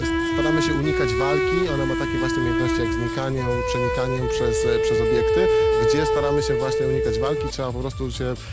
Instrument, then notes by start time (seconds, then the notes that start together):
violin
0.00 E4
0.83 F#4
1.66 E4
3.37 B4
4.20 A4